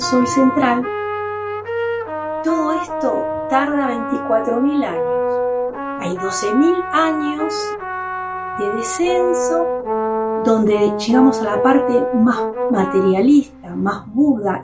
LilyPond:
\new Staff \with { instrumentName = "trombone" } { \time 4/4 \tempo 4 = 146 f'2 gis'2 | ais'4 dis'4 f'4 dis'4~ | dis'4 cis'2. | b2 cis'4 fis'4~ |
fis'2 gis'4 fis'4~ | fis'2 b2 | a2 gis4 a4 | b2 a8 b8 cis'4 | }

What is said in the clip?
sol central, todo esto tarda 24.000 años. Hay 12.000 años de descenso donde llegamos a la parte más materialista, más burda